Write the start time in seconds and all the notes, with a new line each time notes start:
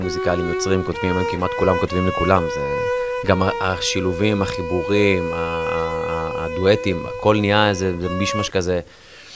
0.01 F#4
0.92 A#4
1.40 B4
1.88 C#5
2.33 B4
3.24 A#4
3.70 B4
8.03 C#5